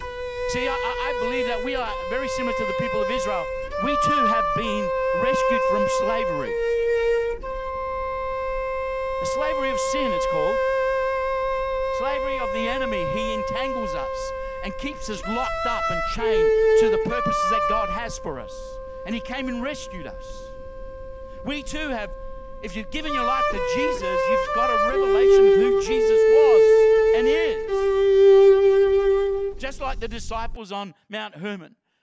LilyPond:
\new Staff \with { instrumentName = "viola" } { \time 4/4 \tempo 4 = 65 b'2 c''2 | d''4 c''2 ais'4 | c''1~ | c''1~ |
c''8 e''4 a'4 d''4 c''8~ | c''1~ | c''4 d''8 b'8 c''8 d''8 g'4 | a'2 g'2 | }